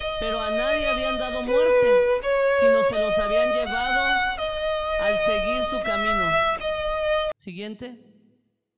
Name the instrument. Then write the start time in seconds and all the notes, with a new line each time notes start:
violin
0.00 D#5
1.47 B4
2.22 C#5
2.93 D#5
3.65 F#5
4.37 D#5
5.84 E5
6.60 D#5